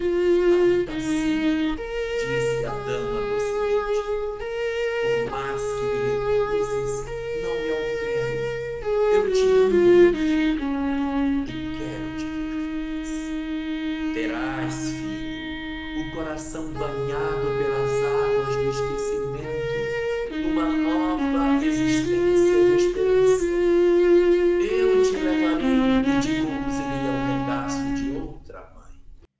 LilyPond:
\new Staff \with { instrumentName = "viola" } { \time 4/4 \tempo 4 = 68 f'4 dis'4 ais'4 gis'4~ | gis'4 ais'4 gis'2 | ais'2 gis'8 fis'8 f'8 dis'8 | cis'4 dis'2.~ |
dis'2. gis'4~ | gis'2 ais'4 dis'4 | cis'8 dis'8 f'4 fis'8 f'4. | fis'8 dis'8 c'8 cis'16 dis'16 cis'2 | }